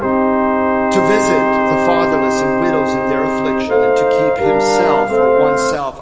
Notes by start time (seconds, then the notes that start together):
0.00 C4 D#4 G4 C5
3.67 A3 C5 F5
4.38 G3 D4 A#4
5.08 A3 C4 C5